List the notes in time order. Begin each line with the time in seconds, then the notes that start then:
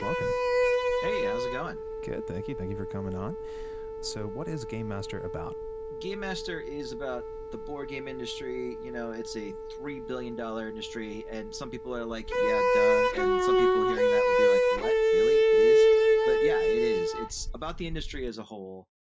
0.00 B4
1.63 A4
12.31 B4
13.16 F#4
13.97 B4
14.81 A4